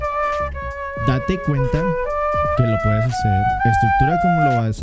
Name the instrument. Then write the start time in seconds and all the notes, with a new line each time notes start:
flute
0.00 D5
0.53 C#5
1.55 B4
2.05 D5
2.55 E5
3.10 F#5
3.59 G5
4.10 F5